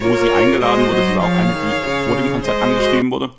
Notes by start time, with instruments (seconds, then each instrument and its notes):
0.00 cello A#3, viola F4, violin A#4 C#5
0.59 cello G#3, viola F#4, violin C5 D#5
0.91 cello F#3
1.19 cello F3, viola G#4, violin C#5 F5
1.52 cello D#3
1.85 cello C#3
2.41 cello G#3, violin C5 D#5
2.73 viola F#4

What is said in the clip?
wo sie eingeladen wurde. Sie war auch eine, die vor dem Konzert angeschrieben wurde.